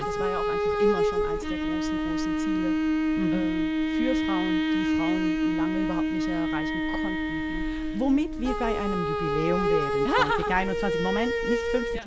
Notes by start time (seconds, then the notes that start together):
0.00 G#4
1.41 D#4
8.45 G#4
10.59 A#4